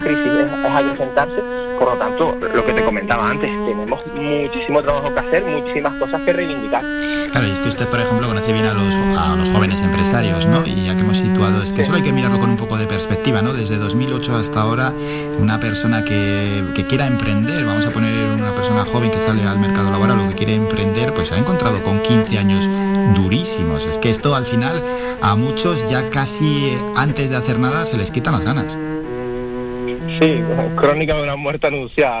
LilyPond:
\new Staff \with { instrumentName = "cello" } { \time 4/4 \tempo 4 = 62 d'8 cis'8 b4. a8 gis4 | ais4 b4 cis'4 d'8 cis'8 | b8 a8 g8 fis8 g8 e8 fis4 | g4 a4 d2 |
d'4 cis'4 d'8 cis'8 b8 a8 | g4 a4 b8 a8 g4 | a4 b4 a4 gis4 | a4 dis4 b,4 e4 | }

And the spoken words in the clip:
crisis es, acrecentarse. Por lo tanto, lo que te comentaba antes, tenemos muchísimo trabajo que hacer, muchísimas cosas que reivindicar. Claro, y es que usted, por ejemplo, conoce bien a los, a los jóvenes empresarios, ¿no? Y ya que hemos situado, es que solo hay que mirarlo con un poco de perspectiva, ¿no? Desde 2008 hasta ahora, una persona que, que quiera emprender, vamos a poner una persona joven que sale al mercado laboral o que quiere emprender, pues se ha encontrado con 15 años durísimos. Es que esto al final a muchos ya casi antes de hacer nada se les quitan las ganas. Sí, crónica de una muerte anunciada